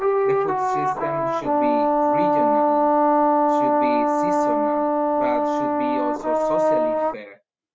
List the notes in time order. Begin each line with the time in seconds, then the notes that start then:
0.00 G4
0.48 F#4
0.99 E4
1.43 D4
6.23 D#4